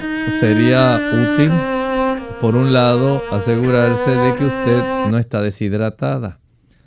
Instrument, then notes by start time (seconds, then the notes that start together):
cello
0.00 D#4
0.74 D4
1.48 C4
2.17 A#3
3.66 B3
4.38 C4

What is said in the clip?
sería útil, por un lado, asegurarse de que usted no está deshidratada.